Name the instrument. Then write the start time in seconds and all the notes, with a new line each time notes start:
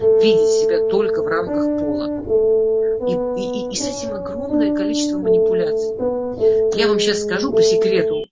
tuba
0.00 A3
1.46 D4
2.27 A3
3.00 B3
3.79 C#4
4.49 D4
5.23 A3
5.99 B3
6.39 A3
6.73 G#3
7.51 A3